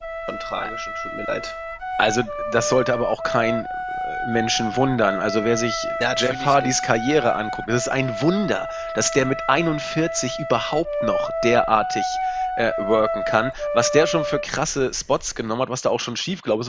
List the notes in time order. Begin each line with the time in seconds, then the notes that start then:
0.01 E5
1.79 F#5
2.25 D5
3.17 E5
3.62 F#5
4.97 E5
6.31 F#5
7.67 E5
10.83 D5
11.25 E5
11.74 F#5
12.63 E5
13.58 D5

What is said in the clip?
Schon tragisch und tut mir leid. Also, das sollte aber auch kein äh, Menschen wundern. Also, wer sich ja, Jeff Hardys. Karriere anguckt, es ist ein Wunder, dass der mit 41 überhaupt noch derartig äh, worken kann. Was der schon für krasse Spots genommen hat, was da auch schon schief glaubt ist